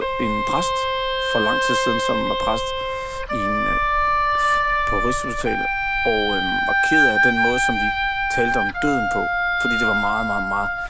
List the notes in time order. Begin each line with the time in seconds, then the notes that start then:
0.00 C5
3.28 D5
5.44 G5
8.74 F5